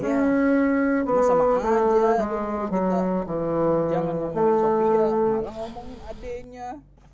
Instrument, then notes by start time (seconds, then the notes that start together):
bassoon
0.00 C#4
1.05 B3
1.62 A3
2.17 G#3
2.70 F#3
3.26 E3
4.33 A3